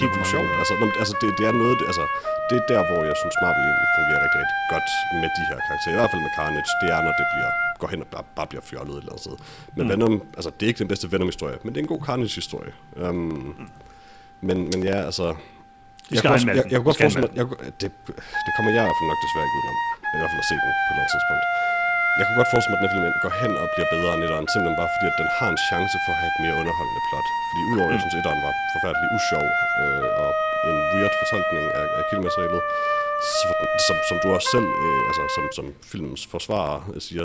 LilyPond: \new Staff \with { instrumentName = "trumpet" } { \time 4/4 \tempo 4 = 54 c''4 cis''4 dis''4 f''4 | g''4 gis''4 f''4 g''4~ | g''1~ | g''1~ |
g''8 gis''8 ais''4 gis''8 g''8 f''4~ | f''4 dis''4 f''4 g''4 | ais''4 g''4 f''4 dis''4~ | dis''4 d''4 dis''4 c''4 | }